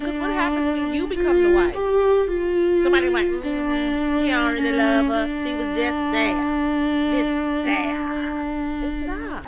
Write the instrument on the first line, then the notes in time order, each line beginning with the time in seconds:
viola
0.00 D4
1.15 F4
1.74 G4
2.27 F4
3.43 D4
4.56 C#4
5.13 D4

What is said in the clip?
Because what happens when you become the wife? Somebody like, mm-hmm. He already love her. She was just there, just there. It's a, Stop.